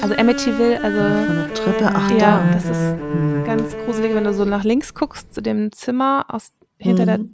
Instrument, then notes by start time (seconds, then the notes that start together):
cello
0.00 C#4
0.76 D4
1.49 A3
1.84 G3
2.25 F3
2.62 E3
2.97 D3
3.70 A3